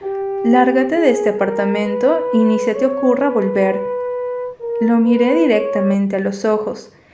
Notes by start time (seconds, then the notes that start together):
0.01 G4
0.92 G#4
1.38 A#4
1.81 B4
2.73 C#5
3.18 B4
4.59 A#4
5.04 B4
5.49 C#5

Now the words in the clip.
Lárgate de este apartamento y ni se te ocurra volver. Lo miré directamente a los ojos